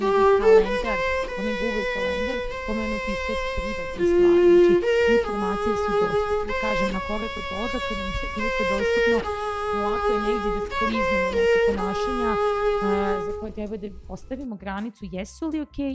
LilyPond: \new Staff \with { instrumentName = "viola" } { \time 4/4 \tempo 4 = 143 g'4 a'8 b'8 c''4 b'4~ | b'2 c''2~ | c''4. f'2 ais'8~ | ais'8 gis'2. c''8~ |
c''8 cis''2.~ cis''8 | c''4 ais'4 gis'2~ | gis'4. cis''8 c''4 ais'4 | gis'1 | }